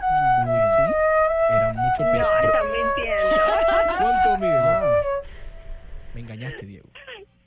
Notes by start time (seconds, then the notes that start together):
0.00 F#5
0.45 E5
0.87 D#5
1.28 E5
1.75 F#5
1.97 E5
2.17 D#5
2.60 C#5
3.07 D#5
3.50 E5
3.94 F#5
4.40 E5
4.80 D5
5.01 C#5